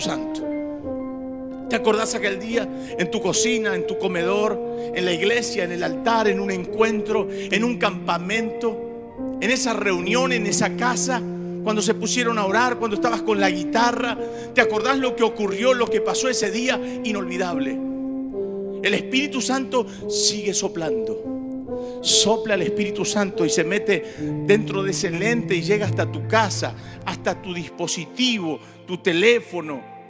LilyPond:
\new Staff \with { instrumentName = "tuba" } { \time 4/4 \tempo 4 = 72 dis'8 d'8 c'4 b4 c'8 ais8 | a4 ais2 c'8 ais8 | gis8 g8 f4 ais4 c'4 | f2. f'8 e'8 |
d'8 c'8 ais8 a8 ais8 g8 a4 | b4 c'4 g2 | gis4 a8 c'8 b8 a8 gis4 | a4 d4 e4 a,4 | }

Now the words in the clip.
Santo. ¿Te acordás aquel día en tu cocina, en tu comedor, en la iglesia, en el altar, en un encuentro, en un campamento, en esa reunión, en esa casa, cuando se pusieron a orar, cuando estabas con la guitarra. ¿Te acordás lo que ocurrió, lo que pasó ese día? Inolvidable. El Espíritu Santo sigue soplando. Sopla el Espíritu Santo y se mete dentro de ese lente y llega hasta tu casa, hasta tu dispositivo, tu teléfono,